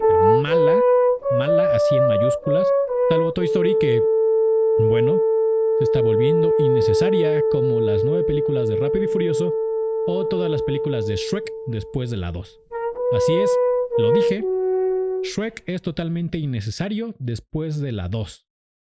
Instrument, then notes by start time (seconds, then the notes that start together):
horn
0.00 A4
0.47 B4
1.21 C#5
1.45 D5
2.42 C#5
2.88 B4
3.37 A4
12.70 A#4
12.95 B4
13.91 A#4
14.38 F#4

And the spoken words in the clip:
mala, mala así en mayúsculas, salvo Toy Story que, bueno, se está volviendo innecesaria como las nueve películas de Rápido y Furioso o todas las películas de Shrek después de la 2. Así es, lo dije, Shrek es totalmente innecesario después de la 2.